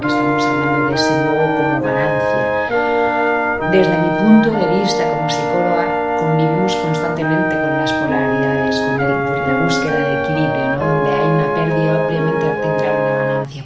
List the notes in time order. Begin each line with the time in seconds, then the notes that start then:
0.00 D4 F4 A#4 F5
0.90 D#4 G5
1.37 D4
1.78 G#3 D#4 C5 G#5
2.67 A#3 A#4 F5
2.73 D4
3.58 D#3 D#4 G5
4.51 A#3 D4 F5
7.17 D#4 G5
8.06 C4 G#4 G#5
8.98 C#4 F5
9.45 C4
9.86 A#3 C#5 G5
10.32 D#4
10.79 G#3 F4 G#5
11.67 D#4 C5
12.12 C#4 A#4
12.56 D#4 C5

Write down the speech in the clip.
Que estamos hablando de ese nuevo como ganancia. Desde mi punto de vista como psicóloga, convivimos constantemente con las polaridades, con la búsqueda de equilibrio, ¿no? Donde hay una pérdida, obviamente tendrá una ganancia.